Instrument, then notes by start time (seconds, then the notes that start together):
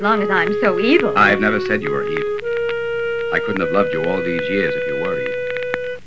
clarinet
0.00 G#4
1.19 F#4
1.80 G#4
2.41 A#4
3.58 B4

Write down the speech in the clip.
long as I'm so evil. I've never said you were evil. I couldn't have loved you all these years if you were evil.